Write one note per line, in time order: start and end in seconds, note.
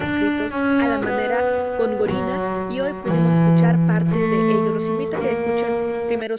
0.00 0.51 D4
0.51 1.03 C#4
1.03 2.07 B3
2.09 3.08 F#3
3.08 4.11 E3
4.11 5.14 A3
5.20 6.22 A#3